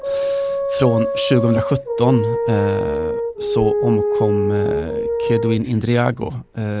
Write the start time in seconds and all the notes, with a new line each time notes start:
0.00 C#5
1.85 A#4
3.35 G#4
4.86 A#4